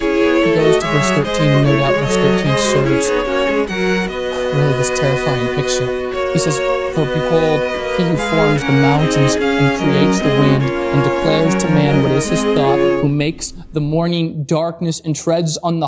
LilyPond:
<<
  \new Staff \with { instrumentName = "violin" } { \time 4/4 \tempo 4 = 147 cis''4. dis''8 e''4 dis''4 | cis''4 dis''2 cis''4~ | cis''4 fis''4 dis''2~ | dis''2. cis''4~ |
cis''4 dis''2. | f''4 fis''4 dis''4 f''4 | dis''2 cis''2~ | cis''4 dis''2 cis''4 | }
  \new Staff \with { instrumentName = "violin" } { \time 4/4 gis'4 a'4 cis''4 c''4 | cis''2 c''4 gis'4 | fis'8 gis'8 ais'4 b'2~ | b'2. cis''4~ |
cis''4 b'2.~ | b'4 ais'4 gis'2 | ais'4 gis'8 fis'8 f'2 | ais'2 gis'2 | }
  \new Staff \with { instrumentName = "viola" } { \time 4/4 e'4. fis'8 gis'4.~ gis'16 fis'16 | e'8 fis'16 gis'16 a'4 gis'8 fis'8 e'8 dis'8 | cis'4 fis'2.~ | fis'1~ |
fis'1 | gis'4 cis'4 dis'4 cis'4~ | cis'4 c'4 cis'2~ | cis'2 c'4 f'4 | }
  \new Staff \with { instrumentName = "cello" } { \time 4/4 cis'8 b8 a4 gis8 fis8 gis4 | a8 gis8 fis4 gis4 cis'8 b8 | ais8 gis8 fis4 b2~ | b2. ais4~ |
ais4 b2 ais4 | gis4 ais4 c'4 cis'4 | fis4 gis4 ais4. gis8 | fis8 f8 fis8 dis8 gis4 cis4 | }
>>